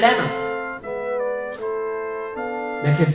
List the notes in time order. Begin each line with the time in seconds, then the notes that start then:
0.00 A3 C4 A4 F5
0.81 G#3 B3 B4 E5
1.19 D5
1.55 A3 E4 A4 C5
2.33 B3 D4 F5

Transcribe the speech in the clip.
landet. Man kan